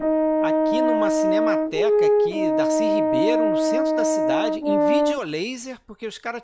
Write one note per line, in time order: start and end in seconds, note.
0.00 1.72 D#4
1.74 2.31 G#4
2.31 4.61 D#4
4.61 5.18 D4